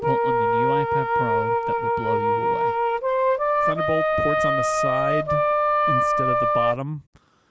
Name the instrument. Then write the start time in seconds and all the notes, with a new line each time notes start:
saxophone
0.00 A#4
3.00 C5
3.37 D5
3.75 D#5
5.25 D5